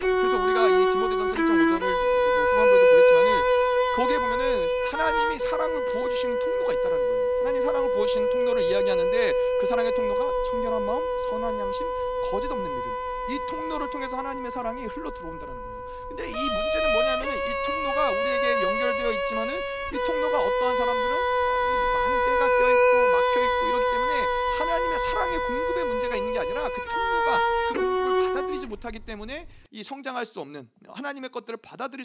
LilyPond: \new Staff \with { instrumentName = "violin" } { \time 4/4 \tempo 4 = 67 fis'4. e'8 b'2~ | b'4. ais'8 b'2~ | b'1~ | b'1~ |
b'2~ b'16 dis''4 cis''8.~ | cis''2~ cis''16 b'4.~ b'16~ | b'1~ | b'2 ais'4 fis'4 | }